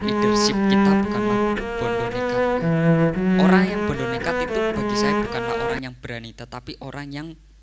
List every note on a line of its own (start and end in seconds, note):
0.00 0.51 G#3
0.51 1.04 G3
1.04 1.56 G#3
1.59 2.11 A#3
2.11 2.61 B3
2.61 3.13 E3
3.15 3.67 F#3
3.68 3.94 G#3
3.94 4.20 A#3
4.22 4.48 B3
4.48 4.74 A3
4.74 5.25 G#3
5.25 5.77 A#3